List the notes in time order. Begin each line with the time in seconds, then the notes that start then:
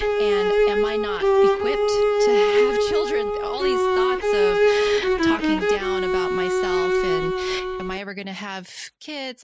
0.00 G#4
1.20 G4
1.59 G#4
3.59 F#4
4.21 G#4
5.02 F#4
5.18 E4
5.39 D#4
5.60 G#4
5.80 F#4